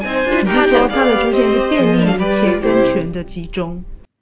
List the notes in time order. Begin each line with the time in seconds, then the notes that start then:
0.00 C4 D#4 G#5
0.07 C5
0.24 D4 F4
0.45 D#4 G4 A#4 G5
0.69 C5
0.88 B3 G#4 D5 F5
1.12 G4
1.31 C4 C5 D#5
1.76 F3 G#4
1.99 D4 A4 B4
2.07 F5
2.18 G3 G4 B4 D5
2.42 F4
2.60 C3 E4 G4 C5